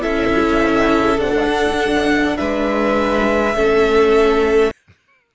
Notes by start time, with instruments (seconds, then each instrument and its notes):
0.00 cello C#4, viola E4, violin A4 E5
1.17 cello D4, viola D4, violin F#5
2.37 cello G#3, violin B4 E5
3.54 cello A3, viola C#4, violin A4